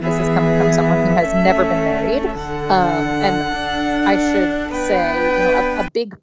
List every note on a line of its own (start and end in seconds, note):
0.00 1.16 E3
0.00 1.18 B3
0.00 1.20 G#4
0.00 2.35 E5
1.16 2.34 A3
1.16 2.37 C#4
1.16 4.70 A4
2.35 3.52 D3
2.35 5.88 D4
2.35 4.71 F#5
3.52 4.69 D4
4.69 5.86 B3
4.69 5.88 B4
4.69 5.88 G5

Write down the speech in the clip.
this is coming from someone who has never been married. Um, and I should say, you know, a, a big